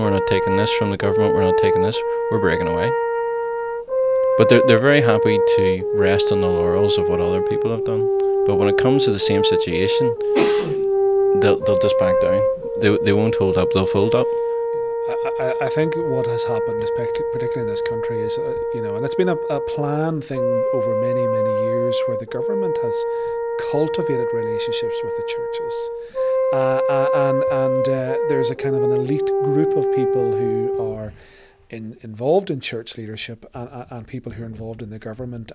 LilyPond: \new Staff \with { instrumentName = "horn" } { \time 4/4 \tempo 4 = 62 ais'4 a'4 ais'2 | c''4 ais'4 gis'2 | g'4. a'8 ais'8 gis'8 g'4 | c''4 ais'2.~ |
ais'1~ | ais'4 c''2 ais'4~ | ais'2. c''4~ | c''4 ais'8 gis'8 g'2 | }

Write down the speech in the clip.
We're not taking this from the government. We're not taking this. We're breaking away. But they're they're very happy to rest on the laurels of what other people have done. But when it comes to the same situation, they'll they'll just back down. They they won't hold up. They'll fold up. I, I think what has happened, particularly in this country, is uh, you know, and it's been a, a planned thing over many many years, where the government has cultivated relationships with the churches. Uh, uh and and uh, there's a kind of an elite group of people who are in, involved in church leadership and, and people who are involved in the government.